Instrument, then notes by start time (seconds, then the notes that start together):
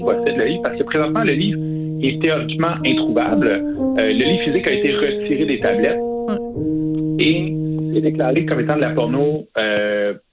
tuba
0.00 A#3
0.93 D#3
2.80 D#4
3.28 D4
3.78 C4
4.22 A#3
4.66 G#3
5.60 A#3
6.56 D#3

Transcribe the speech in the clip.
possèdent le livre, parce que présentement, le livre est théoriquement introuvable. Euh, le livre physique a été retiré des tablettes et c'est déclaré comme étant de la porno euh,